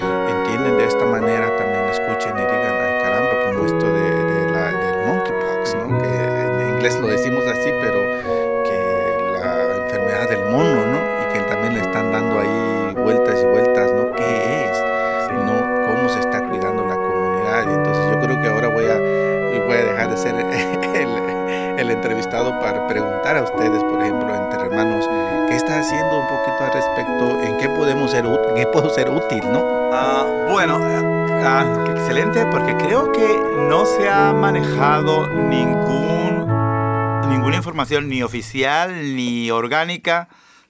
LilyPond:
<<
  \new Staff \with { instrumentName = "trumpet" } { \time 4/4 \tempo 4 = 51 fis''4 e''4 dis''4 cis''4~ | cis''4 b'4 dis''4 cis''4 | dis''4 e''2 dis''4 | e''4 d''4 cis''4 d''4 |
e''4 fis''2.~ | fis''4 gis''4 a''4 gis''4 | fis''2 e''4 b'4 | cis''4 b'2 a'4 | }
  \new Staff \with { instrumentName = "horn" } { \time 4/4 ais'8 b'8 cis''4. b'4. | ais'4 fis'4 b'4 cis''4 | b'2 ais'4 fis'4 | cis''4 b'4 ais'4 b'8 d''8 |
cis''8 b'8 ais'2 b'4~ | b'2 cis''4 gis'4 | cis''4 b'8 a'8 gis'4. fis'8 | e'4 fis'4 e'2 | }
  \new Staff \with { instrumentName = "trombone" } { \time 4/4 cis'4 fis'2 gis'4 | fis'8 e'8 dis'4 fis'2~ | fis'4 gis'4 cis'4 b4 | fis'1 |
g'4 cis'2 dis'8 e'8 | fis'8 dis'8 e'2.~ | e'4 dis'4 e'4. d'8 | cis'8 b8 a8 gis16 fis16 gis4 cis'4 | }
  \new Staff \with { instrumentName = "tuba" } { \time 4/4 fis8 gis8 ais4 b4 e4 | fis4 b,4 b4 ais4 | b8 ais8 gis4 fis4 b4 | ais4 b4 fis4 d4 |
g4 fis2 b8 cis'8 | dis'8 b8 e'8 dis'8 cis'4 b4 | a4 b4 e2 | a4 d4 e4 a,4 | }
>>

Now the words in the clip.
entienden de esta manera también escuchen y digan, ay caramba, como esto de, de la, del monkeypox, ¿no? Que en inglés lo decimos así, pero que la enfermedad del mono, ¿no? Y que también le están dando ahí vueltas y vueltas, ¿no? ¿Qué es? ¿No? ¿Cómo se está cuidando la comunidad? Y entonces yo creo que ahora voy a, voy a dejar de ser el, el entrevistado para preguntar a ustedes, por ejemplo, entre hermanos, ¿qué está haciendo un poquito al respecto? ¿En qué podemos ser, en qué puedo ser útil, ¿no? Ah, bueno, uh, excelente, porque creo que no se ha manejado ningún ninguna información ni oficial ni orgánica